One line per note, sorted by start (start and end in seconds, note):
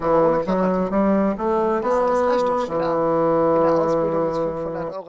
0.00 0.43 E3
0.46 0.90 F#3
0.90 1.35 G3
1.37 1.82 A3
1.82 2.67 B3
2.67 4.91 E3